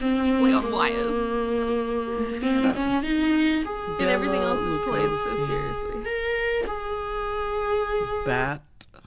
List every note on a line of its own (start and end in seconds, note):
0.00 0.61 C4
0.61 2.41 A#3
2.41 2.72 C4
2.75 3.03 C#4
3.03 3.63 D#4
3.64 6.05 G#4
6.05 6.65 A#4
6.66 8.48 G#4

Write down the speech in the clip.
like on wires. I'm looking it up. and everything else is played so seriously. Bat.